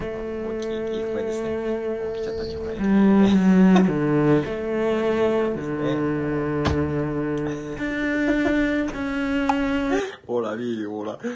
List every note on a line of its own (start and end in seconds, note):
0.00 2.78 A3
2.79 3.33 G3
3.33 3.87 F#3
3.87 4.43 D3
4.44 5.55 A3
5.55 7.77 D3
7.78 8.89 D4
8.93 10.00 C#4